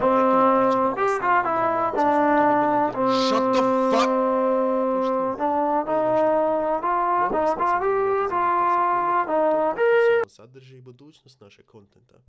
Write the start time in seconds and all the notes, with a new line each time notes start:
0.00 C4
0.96 G4
1.21 F4
1.44 E4
1.95 D4
2.94 C4
5.37 D4
5.85 D#4
6.82 F4
7.32 D#4
7.58 F4
7.80 G4
8.29 F4
9.27 D#4
9.76 A#4